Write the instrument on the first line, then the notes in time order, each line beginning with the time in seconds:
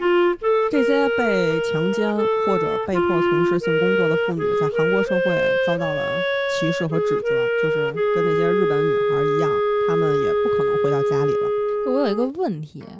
clarinet
0.00 F4
0.41 A4
0.71 A#4
2.15 A4
2.92 F4
3.60 A#4
4.37 G#4
4.72 A#4
5.06 C5
5.78 C#5
6.89 G#4
7.22 A#4
7.94 G#4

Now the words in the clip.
这些被强奸或者被迫从事性工作的妇女，在韩国社会遭到了歧视和指责，就是跟那些日本女孩一样，她们也不可能回到家里了。就我有一个问题，